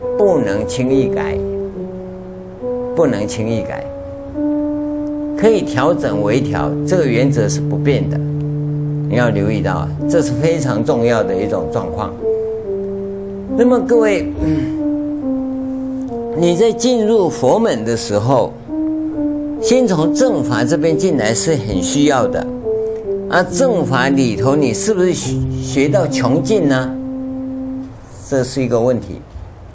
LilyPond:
\new Staff \with { instrumentName = "tuba" } { \time 4/4 \tempo 4 = 69 b4 g4 fis4 b4 | cis'4 d'2 d4~ | d2.~ d8 d'8~ | d'8 ais4. a8 g4 c'8 |
d'8 dis'8 d'8 c'4 ais4.~ | ais4. dis'8 d'8 a8 d'4 | g4 c'8 b8 a8 g8 f4 | g4 c4 c'2 | }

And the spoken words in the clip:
不能轻易改，不能轻易改，可以调整微调，这个原则是不变的。你要留意到，这是非常重要的一种状况。那么各位。你在进入佛门的时候，先从正法这边进来是很需要的，而正法里头你是不是学到穷尽呢？这是一个问题，